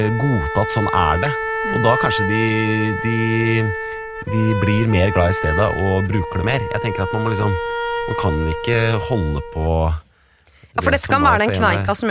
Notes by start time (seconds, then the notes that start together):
0.00 A4
4.26 B4
4.88 A4
6.10 A#4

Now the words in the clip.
godta at sånn er det. Og da kanskje de, de, de blir mer glad i stedet og bruker det mer. Jeg tenker at man må liksom Man kan ikke holde på Ja, for det dette det kan være den kneika som